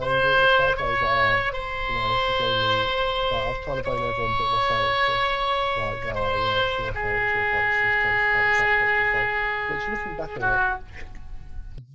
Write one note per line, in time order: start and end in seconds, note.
0.00 0.76 C5
0.76 1.52 C#5
1.52 3.83 C5
3.84 6.14 C#5
6.14 6.91 C5
6.94 10.40 G#4
10.40 10.78 F#4